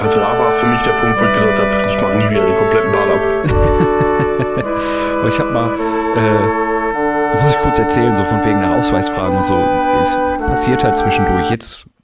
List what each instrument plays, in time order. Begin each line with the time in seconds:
0.00 bassoon A3, clarinet A4, oboe D5, flute F#5
1.14 bassoon G3, clarinet B4, flute E5
2.31 bassoon A3, clarinet A4, oboe C#5
2.89 clarinet G4
3.44 bassoon D3, clarinet F#4, flute D5
3.50 oboe A4
4.60 bassoon G#3, clarinet E4, oboe B4
5.76 bassoon A3, oboe A4, flute C#5
6.92 bassoon D3, clarinet D4, flute F#5
8.09 bassoon D4
9.23 bassoon B3, oboe B4, flute G5
10.37 bassoon A3, oboe F#4, flute F#5
10.96 oboe G4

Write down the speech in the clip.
Also da war für mich der Punkt, wo ich gesagt habe, ich mache nie wieder den kompletten Bart ab. ich habe mal, äh, muss ich kurz erzählen, so von wegen nach Ausweisfragen und so. Es passiert halt zwischendurch. Jetzt